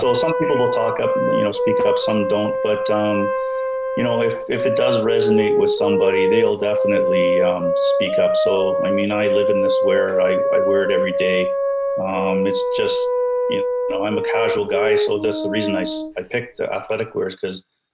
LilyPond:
\new Staff \with { instrumentName = "horn" } { \time 4/4 \tempo 4 = 119 b'2 c''4 b'4 | c''1~ | c''4 cis''4 gis'4. ais'8~ | ais'4 c''2 cis''4 |
dis''4 cis''4 c''2 | cis''4. c''8 cis''2 | b'1 | ais'4 gis'4 dis'2 | }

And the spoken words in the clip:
So some people will talk up, you know, speak up, some don't. But um, you know, if if it does resonate with somebody, they'll definitely um, speak up. So I mean, I live in this wear. I, I wear it every day. Um, it's just you know, I'm a casual guy, so that's the reason I, I picked the athletic wears because